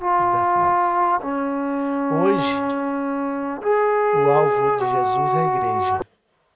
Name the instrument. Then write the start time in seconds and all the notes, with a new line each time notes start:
trombone
0.00 F4
1.21 C#4
3.62 G#4
4.80 F#4